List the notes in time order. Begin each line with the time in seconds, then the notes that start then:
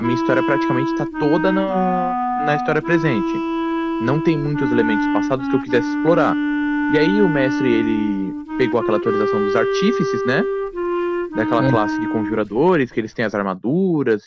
0.00 E4
1.10 D#4
1.66 B3
2.81 E4
4.51 D4
5.34 C#4
5.66 D4
8.45 D#4
8.77 F4
9.02 G4
10.72 F4
11.28 D#4